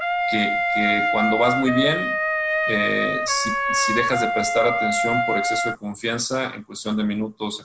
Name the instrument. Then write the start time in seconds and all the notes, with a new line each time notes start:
trumpet
0.00 F5
1.65 D#5
3.27 C#5
4.10 F5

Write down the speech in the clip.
que, que cuando vas muy bien, eh, si, dejas de prestar atención por exceso de confianza, en cuestión de minutos se